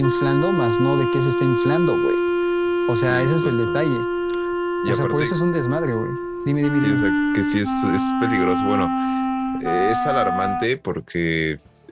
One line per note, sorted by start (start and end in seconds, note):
0.00 6.60 F4
6.60 7.61 D4
7.63 9.63 C4
9.63 10.65 B3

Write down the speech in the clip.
inflando, más no de qué se está inflando, güey. O sea, ese es el detalle. o sea, por eso es un desmadre, güey. Dime, dime, dime. O sea, que sí es, es peligroso. Bueno, es alarmante porque,